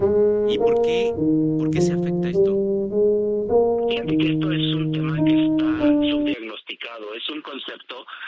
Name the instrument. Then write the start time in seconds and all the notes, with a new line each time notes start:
tuba
0.00 G#3
0.59 A#3
1.17 D#3
1.75 F3
2.33 G3
2.90 G#3
3.48 A#3
4.04 D#3
5.17 D#4
5.80 D4